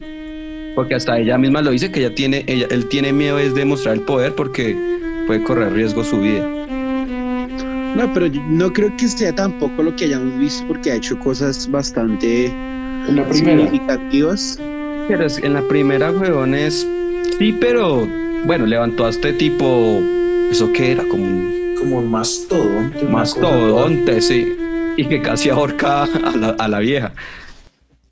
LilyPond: \new Staff \with { instrumentName = "viola" } { \time 4/4 \tempo 4 = 72 dis'2. g'4~ | g'4. f'8 e'4 d'4 | c'8 b8 c'4 b2~ | b2~ b8 c'4.~ |
c'4. d'4 g'4 f'8~ | f'4. e'4 f'4.~ | f'2. e'8 d'8 | e'8 f'4 e'8 d'4 e'4 | }